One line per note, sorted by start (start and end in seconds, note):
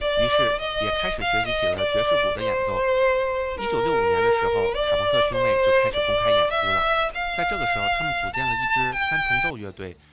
0.00 0.58 D5
0.58 1.18 D#5
1.20 1.45 F5
1.45 1.74 D#5
1.77 2.37 D5
2.38 3.57 C5
3.57 4.74 A#4
4.74 5.32 D5
5.32 5.91 C5
5.93 6.50 D5
6.50 7.10 E5
7.14 8.33 F5
8.33 8.92 A5
8.92 9.50 G5